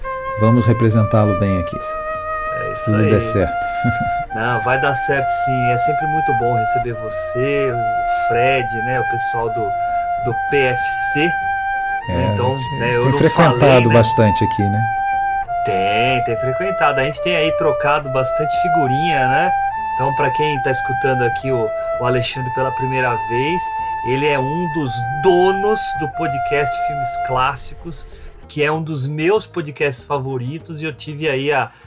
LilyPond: \new Staff \with { instrumentName = "flute" } { \time 4/4 \tempo 4 = 70 c''4 d''4 dis''2 | f''4 g''4 f''4 g''8 f''8 | dis''4 f''4 g''4 f''4 | g''2 ais''2 |
a''4 g''4 f''4 e''4 | d''4 e''8 f''8 g''4 a''4 | g''4 e''4 a''2~ | a''4 g''4. f''4. | }